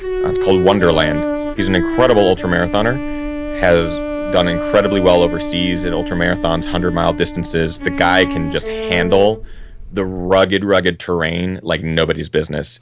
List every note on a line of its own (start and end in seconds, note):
0.00 0.77 F#4
0.77 1.55 D4
1.57 2.35 E4
2.36 7.79 D4
7.79 8.56 C#4
8.61 9.39 A3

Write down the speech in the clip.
Uh, it's called Wonderland. He's an incredible ultramarathoner. Has done incredibly well overseas in ultramarathons, hundred mile distances. The guy can just handle the rugged, rugged terrain like nobody's business.